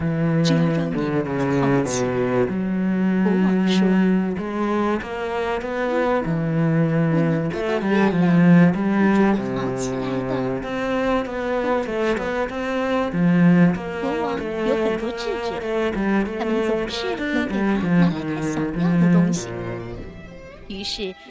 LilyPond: \new Staff \with { instrumentName = "cello" } { \time 4/4 \tempo 4 = 96 e4. d8 cis4 b,4 | fis2. gis4 | ais4 b4 e2 | a8 g8 f4 g4 c4~ |
c4 c'4 b4 a8 b8 | c'4 f4 ais4 a4 | ais4 a8 g8 a4 ais8 d'8 | g8 f8 dis4 f4 ais,4 | }